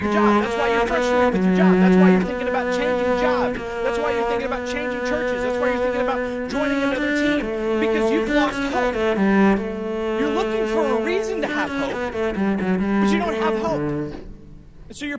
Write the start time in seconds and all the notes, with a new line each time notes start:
0.00 G#3
0.43 A#3
0.88 B3
1.32 F#3
2.22 B3
3.56 A#3
4.40 B3
6.51 C#4
6.96 D4
7.41 A3
8.27 D4
8.51 C#4
8.72 B3
8.94 A3
9.16 G3
9.57 A3
11.46 D4
11.67 C#4
11.91 B3
12.12 A3
12.36 G3
12.60 F#3
12.79 G3
13.23 A3
13.67 D3